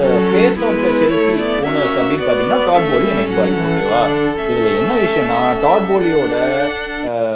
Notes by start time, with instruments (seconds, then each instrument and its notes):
0.00 cello F#3, viola C#4, violin F#4 A4
0.55 cello G#3, viola B3, violin E4 B4
1.08 cello A3, viola A3, violin C#5
1.37 viola B3, violin D5
1.62 cello A#3, viola C#4, violin F#4 E5
2.19 viola B3, cello B3, violin D5
2.72 cello A3, viola C#4, violin A4 E5
3.02 cello G3
3.29 cello F#3, violin F#5
3.56 cello E3
3.82 cello D3, viola D4
4.35 cello A3, viola C#4, violin E5
6.00 cello D4, viola D4, violin F#5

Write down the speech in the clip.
face of the Chelsea owners அப்படின்னு பாத்தீங்கன்னா டாட் போலி அண்ட் எக்பாலி ஓகேவா இதுல என்ன விஷயம்னா டாட் போலியோட